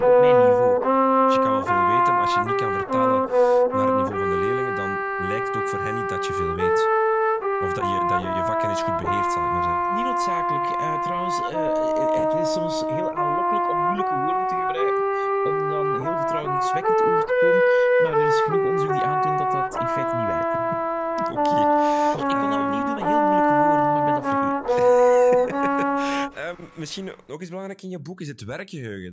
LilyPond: \new Staff \with { instrumentName = "trombone" } { \time 4/4 \tempo 4 = 73 b4 c'4 f'4 g'8 c'8 | b8 c'8 g'2. | a'4 g'8 f'8 e'4 f'4~ | f'2 dis'2 |
f'4 fis'4 g'4. e'8 | fis'8 a'8 b'4 a'8 g'8 fis'4 | e'2 d'4 cis'4 | d'4. cis'8 b4 cis'4 | }